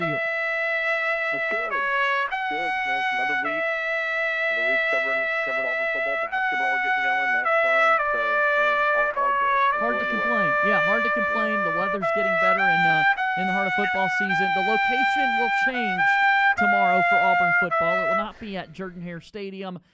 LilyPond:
\new Staff \with { instrumentName = "trumpet" } { \time 4/4 \tempo 4 = 105 e''2. cis''4 | fis''2 e''2~ | e''2. fis''4~ | fis''4 e''4 d''2 |
cis''4 d''2.~ | d''4 e''4 g''4 fis''4~ | fis''4 g''2~ g''8 fis''8 | g''4 f''2 e''4 | }